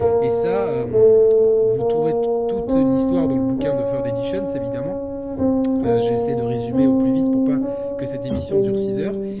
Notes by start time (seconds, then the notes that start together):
0.00 A#3
0.91 A3
1.78 A#3
2.67 C4
3.58 C#4
5.38 C4
5.84 A#3
6.72 C4
7.60 C#4
8.49 G3